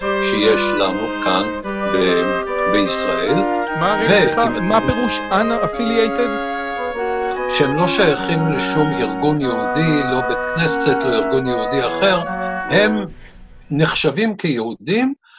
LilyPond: <<
  \new Staff \with { instrumentName = "flute" } { \time 4/4 \tempo 4 = 147 d''8 c''8 d''4 c''2 | d''4 dis''4 d''4 dis''4 | f''4 g''2 gis''4~ | gis''4 dis''4 f''2~ |
f''4 fis''4 gis''4. fis''8~ | fis''2. dis''4~ | dis''2 fis''4 e''4 | dis''4 cis''2 b'4 | }
  \new Staff \with { instrumentName = "oboe" } { \time 4/4 c''4 b'4 c''2 | b'4 c''4 d''4 c''4 | ais'2. c''4~ | c''2 cis''2~ |
cis''2 dis''4 cis''4 | ais'2. fis'4~ | fis'1~ | fis'4 gis'4 fis'2 | }
  \new Staff \with { instrumentName = "clarinet" } { \time 4/4 g'4 f'4 dis'2 | g'1 | f'4 dis'2.~ | dis'4 gis'2.~ |
gis'4 fis'2 f'4 | cis'2. b4~ | b2 cis'2 | b4. ais16 gis16 ais4 dis'4 | }
  \new Staff \with { instrumentName = "bassoon" } { \time 4/4 g2 gis2 | g4 c'4 b4 c'4 | d'4 dis'4 dis4 gis4~ | gis2 cis'2~ |
cis'8 b8 ais4 b4 cis'4 | fis2. b4 | b,4 b4 ais2 | b4 e4 fis4 b,4 | }
>>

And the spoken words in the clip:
שיש לנו כאן ב- בישראל. מה, רגע, סליחה, מה פירוש unaffiliated? שהם לא שייכים לשום ארגון יהודי, לא בית כנסת, לא ארגון יהודי אחר, הם נחשבים כיהודים,